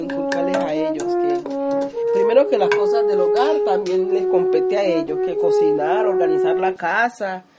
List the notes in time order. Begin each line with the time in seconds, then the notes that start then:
0.00 C#4
0.71 D#4
0.95 F4
1.42 C#4
1.92 A#4
2.41 G#4
3.86 F#4
4.81 E4
5.07 F#4
5.31 G#4
5.78 F#4